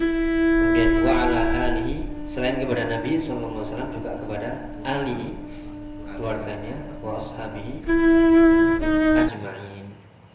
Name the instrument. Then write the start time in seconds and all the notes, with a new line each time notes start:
viola
0.00 E4
1.90 D4
7.87 E4
8.80 D#4